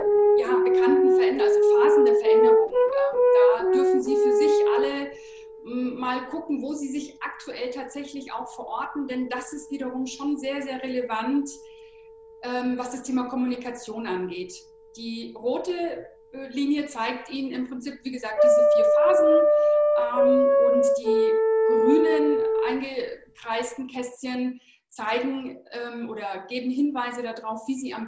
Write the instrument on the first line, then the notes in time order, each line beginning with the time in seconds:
horn
0.00 G#4
0.45 F#4
1.36 G#4
2.23 A4
2.72 B4
2.89 C#5
3.13 B4
3.59 F#4
4.05 G#4
4.92 A4
18.36 D5
20.14 C#5
21.04 A4